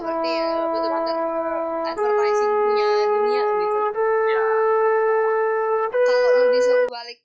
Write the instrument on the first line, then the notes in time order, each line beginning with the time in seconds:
trombone
0.00 E4
1.96 G#4
3.93 A4
5.92 B4